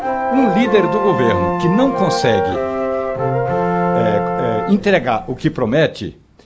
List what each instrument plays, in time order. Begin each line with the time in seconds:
0.00 double bass C4, trombone E4, horn C5, flute G5
0.31 double bass A#3
0.62 double bass A3, trombone F4, flute A5
0.95 double bass G3
1.27 double bass F3
1.60 horn A#4
1.87 double bass A#3, horn C5, flute G5
2.21 trombone A#4, horn C#5
2.52 double bass C4, trombone G4, horn C5, flute E5
3.15 double bass C3, trombone A4, flute F5
3.32 trombone A#4
3.48 double bass F3, trombone A4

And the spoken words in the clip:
Um líder do governo que não consegue é, é, entregar o que promete,